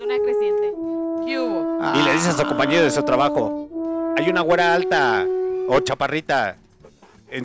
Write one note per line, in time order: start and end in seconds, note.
0.00 0.72 G#4
0.72 2.20 E4
2.26 3.70 D4
3.70 4.44 E4
4.47 5.95 F#4